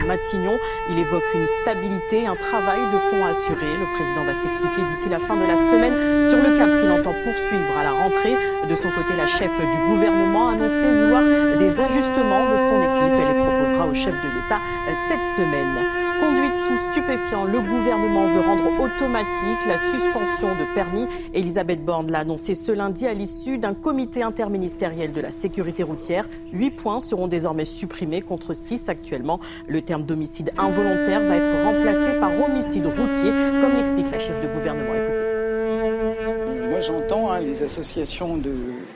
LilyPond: \new Staff \with { instrumentName = "cello" } { \time 4/4 \tempo 4 = 51 a'2 g'4 f'4~ | f'8 e'8 d'4 g'4. f'8 | e'4 d'4 c'2 | f'2. e'4 |
f'2 e'2~ | e'1~ | e'2 d'2 | cis'4 a2. | }